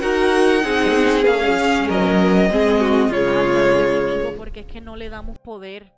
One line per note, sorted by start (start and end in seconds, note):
0.00 0.63 D#4
0.00 0.60 F#4
0.00 0.64 A#4
0.00 1.24 F#5
0.60 1.25 C4
0.60 1.22 D#4
0.60 1.87 G#4
1.26 2.49 C#4
1.26 1.88 C#4
1.26 1.87 F5
1.87 2.50 F#3
1.87 2.49 A#4
1.87 3.12 D#5
2.50 3.09 G#3
2.50 3.12 C4
2.50 2.80 G#4
2.80 3.09 F#4
3.09 4.33 C#3
3.09 4.36 G#3
3.09 4.32 F4
3.09 4.36 C#5